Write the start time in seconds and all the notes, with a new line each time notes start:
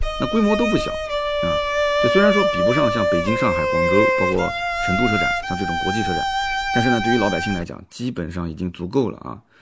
0.02 D#5
1.09 D5
3.25 C5
4.38 F5
5.42 G5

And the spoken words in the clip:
那规模都不小啊。就虽然说比不上像北京、上海、广州，包括成都车展，像这种国际车展，但是呢，对于老百姓来讲，基本上已经足够了啊。